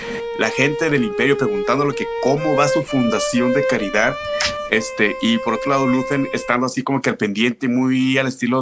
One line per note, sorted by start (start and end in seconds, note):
0.00 0.94 A#4
0.95 1.89 G#4
1.90 2.37 A#4
2.37 2.83 C5
2.87 3.34 D5
3.34 3.78 C5
3.78 4.71 D5
4.72 6.57 C5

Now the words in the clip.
La gente del imperio preguntándole que cómo va su fundación de caridad, este, y por otro lado, Luthen estando así como que al pendiente, muy al estilo